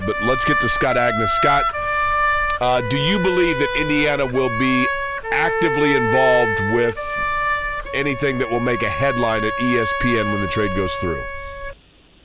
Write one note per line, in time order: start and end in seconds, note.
0.00 0.87 D5
0.88 1.72 E5
1.72 2.59 D5
2.60 4.33 B4
4.33 5.20 C#5
5.23 6.95 A4
6.95 7.82 D5
7.85 11.73 C#5